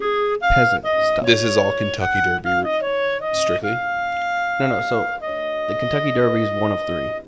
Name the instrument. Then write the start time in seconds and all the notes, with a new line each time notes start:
clarinet
0.00 G#4
0.40 F5
0.82 D#5
1.22 C#5
2.00 F#5
2.44 F5
2.63 D#5
2.81 C#5
3.20 D#5
3.62 F5
5.20 D#5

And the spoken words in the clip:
peasant stuff. This is all Kentucky Derby re- strictly. No, no. So the Kentucky Derby is one of three.